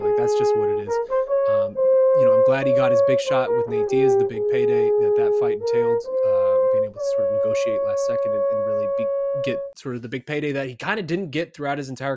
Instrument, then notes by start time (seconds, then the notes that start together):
horn
0.00 G#4
0.86 A#4
1.08 C5
1.27 C#5
1.75 C5
2.58 C#5
3.25 C5
3.46 A#4
3.68 G#4
3.87 G4
4.33 G#4
5.60 A#4
6.04 C5
6.96 C#5